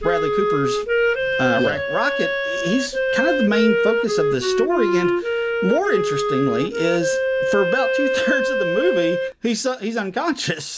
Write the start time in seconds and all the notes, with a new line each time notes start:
0.01 G#4
0.86 A#4
1.15 C5
1.74 C#5
2.92 C5
3.49 A#4
4.06 G#4
4.39 F#4
4.67 F4
5.22 A#4
5.81 G#4
6.70 A#4
6.99 C5